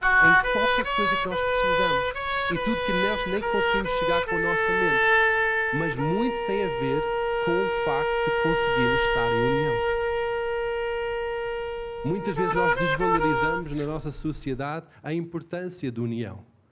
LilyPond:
\new Staff \with { instrumentName = "oboe" } { \time 4/4 \tempo 4 = 141 fis'4 b'4 cis''4 b'4~ | b'4 cis''4 b'2 | ais'4 b'4 a'2~ | a'2 ais'2~ |
ais'1~ | ais'1~ | ais'1~ | ais'4 a'8 ais'8 c''8 a'8 ais'4 | }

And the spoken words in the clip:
em qualquer coisa que nós precisamos. E tudo que nós nem conseguimos chegar com a nossa mente. Mas muito tem a ver com o facto de conseguirmos estar em união. Muitas vezes nós desvalorizamos na nossa sociedade a importância da união,